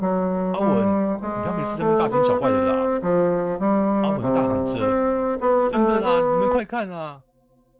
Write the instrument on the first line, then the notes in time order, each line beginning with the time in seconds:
bassoon
0.00 F#3
0.58 G3
1.21 G#3
1.79 A3
2.10 B3
2.41 C4
3.02 F3
3.59 G3
4.21 C3
4.78 C4
5.40 B3
5.72 A3
6.02 B3